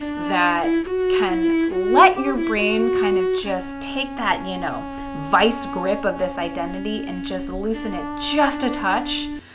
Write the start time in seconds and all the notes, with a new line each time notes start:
0.00 D4
0.62 E4
0.86 F#4
1.28 E4
1.70 F#4
2.15 G4
2.36 E4
2.56 F#4
3.42 C#4
7.73 D4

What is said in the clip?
that can let your brain kind of just take that, you know, vice grip of this identity and just loosen it just a touch.